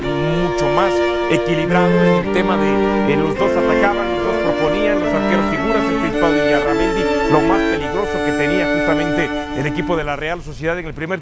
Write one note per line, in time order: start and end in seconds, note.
0.00 1.65 A#3
0.00 2.21 F4
0.00 1.67 A#4
0.00 1.68 D5
1.65 2.20 F3
1.65 2.23 A4
1.65 2.23 C5
2.21 3.35 G3
2.21 3.32 D4
2.21 3.36 G4
2.21 3.34 A#4
3.34 3.89 A3
3.34 3.92 C4
3.34 5.03 F4
3.34 3.90 C5
3.89 5.00 A#3
3.89 4.19 A#3
3.89 5.02 D5
4.21 4.44 A3
4.44 5.55 D4
5.01 5.11 A3
5.01 5.55 A#4
5.01 6.12 E5
5.11 5.53 G3
5.55 6.13 A3
5.55 6.11 C#4
5.55 9.99 A4
6.11 6.65 D4
6.11 6.68 D4
6.11 6.66 F#5
6.65 7.79 C#4
6.65 6.93 E4
6.65 7.50 A5
6.97 7.23 D4
7.23 7.79 E4
7.52 7.80 G5
7.80 10.03 D4
7.80 10.02 F#5